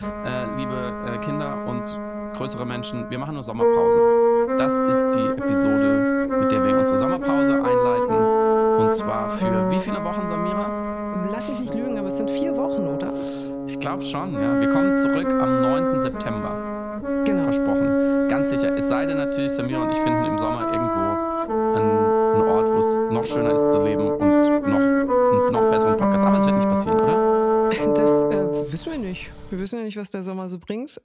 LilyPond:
\new Staff \with { instrumentName = "bassoon" } { \time 4/4 \tempo 4 = 67 gis1 | ais4 c'4 cis'4 c'4 | cis'8 b8 a4 gis8 fis8 gis4~ | gis4 cis2. |
cis'4 c'4 gis4 cis'4~ | cis'2 dis'4 e'4 | a2 d4 d'8 cis'8 | b8 a8 g4 a4 d4 | }